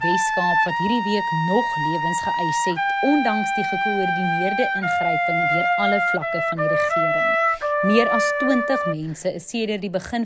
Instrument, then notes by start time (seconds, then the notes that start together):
trumpet
0.00 A5
0.68 A#5
2.75 G5
4.82 F5
6.21 E5
6.57 D5
6.89 E5
7.61 D5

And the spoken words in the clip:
Wes-Kaap wat hierdie week nog lewens geëis het, ondanks die gekoördineerde ingryping deur alle vlakke van die regering. Meer as 20 mense is sedert die begin